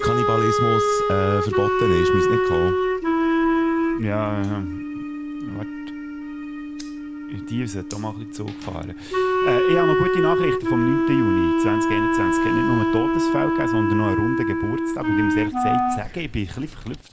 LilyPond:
\new Staff \with { instrumentName = "clarinet" } { \time 4/4 \tempo 4 = 120 gis'2. fis'4~ | fis'2 e'2 | d'1~ | d'1~ |
d'2~ d'16 fis'4.~ fis'16~ | fis'4~ fis'16 e'2~ e'8.~ | e'1~ | e'2 dis'4 b4 | }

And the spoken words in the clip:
Kannibalismus äh, verboten ist, müsste nicht kommen. Ja, ja. Warte. Die sollten auch mal ein bisschen Zug fahren. Äh, ich habe noch gute Nachrichten vom 9. Juni 2021. Es hat nicht nur einen Todesfall gegeben, sondern noch einen runden Geburtstag. Und ich muss ehrlich gesagt sagen, ich bin ein bisschen verklüpft,